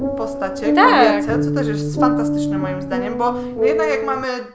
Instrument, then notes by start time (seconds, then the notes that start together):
tuba
0.00 C#4
0.63 D4
1.28 D3
1.96 D4
2.59 C#4
2.91 B3
3.56 A3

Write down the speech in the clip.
postacie Tak. kobiece, co też jest fantastyczne moim zdaniem, bo no jednak jak mamy